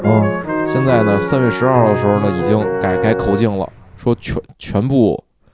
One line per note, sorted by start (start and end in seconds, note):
0.00 0.43 F3
0.00 0.44 G#3
0.00 0.43 C#5
0.00 0.21 F5
0.21 0.43 C#5
0.43 0.86 D#3
0.43 0.85 D#4
0.43 0.87 F#4
0.43 0.66 C5
0.66 0.87 C#5
0.85 1.30 F3
0.85 1.71 C#4
0.85 1.30 G#4
0.85 1.28 B4
1.28 1.73 F#3
1.28 2.16 F#4
1.28 1.71 A#4
1.72 2.14 B2
1.72 2.15 D#4
1.72 2.58 G#4
2.14 2.56 C#3
2.14 2.37 C#4
2.14 2.57 F4
2.39 2.60 B3
2.56 3.43 F#3
2.56 3.46 A#3
2.56 3.44 C#4
2.56 3.46 F#4